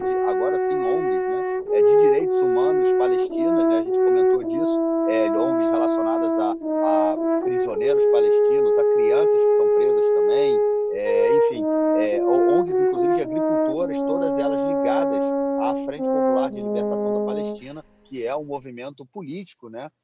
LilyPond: \new Staff \with { instrumentName = "horn" } { \time 4/4 \tempo 4 = 109 fis'2. gis'4 | fis'2 e'4 fis'4 | e'1 | dis'4 e'8 fis'8 gis'2~ |
gis'1 | ais'4 dis'4 f'4 fis'8 f'8 | dis'4 cis'2.~ | cis'4 c'4 gis2 | }